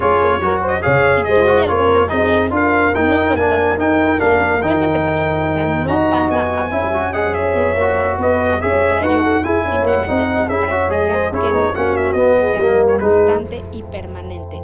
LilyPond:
<<
  \new Staff \with { instrumentName = "trumpet" } { \time 4/4 \tempo 4 = 143 cis''4. dis''8 f''4 dis''4 | cis''4 dis''4 f''4 g''4 | gis''4 g''4 f''4 g''4~ | g''2 ais''4 gis''4~ |
gis''4 fis''8 e''2 dis''8~ | dis''8 e''4 fis''4 gis''4 fis''8~ | fis''4 e''4 dis''4 cis''4 | fis''8 e''8 dis''4.~ dis''16 cis''16 b'4 | }
  \new Staff \with { instrumentName = "horn" } { \time 4/4 gis'4 ais'8 c''8 cis''4 c''4 | ais'4 gis'4 ais'2~ | ais'1~ | ais'2 dis''2 |
e''4 dis''8 cis''2 b'8~ | b'8 cis''4 b'8 a'8 gis'8 cis''4 | dis''4 gis'8 cis''4 c''8 gis'4 | fis'4. gis'8 ais'4 gis'4 | }
  \new Staff \with { instrumentName = "trombone" } { \time 4/4 f'4 fis'4 gis'4. fis'8 | f'4 dis'4 f'4 dis'4 | d'4 dis'4 d'4 dis'4~ | dis'2 fis'2 |
e'8 fis'8 gis'4. fis'4.~ | fis'8 gis'4 fis'4 e'4. | dis'4 e'8 fis'8 gis'4 e'8 dis'8 | cis'4 b4 ais4 dis'4 | }
  \new Staff \with { instrumentName = "tuba" } { \time 4/4 cis'4 fis4 cis4 gis4 | ais4 c'4 d'4 dis'4 | ais4 dis'4 ais4 dis4~ | dis2 dis'4 b4 |
cis'2 b8 ais4 b8~ | b8 cis'4 dis'4 e'8 cis'8 ais8 | c'4 cis'4 gis4 cis'8 b8 | ais4 b4 g4 gis4 | }
>>